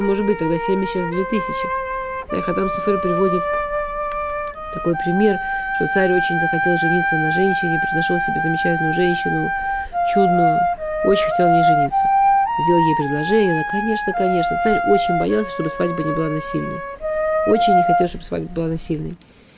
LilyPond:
\new Staff \with { instrumentName = "flute" } { \time 4/4 \tempo 4 = 106 ais'2 c''2 | d''1 | dis''8. g''2.~ g''16~ | g''1~ |
g''4. f''4. dis''4 | f''4 g''4 ais''4 gis''4~ | gis''4 f''2 cis''4~ | cis''2 dis''4 f''4 | }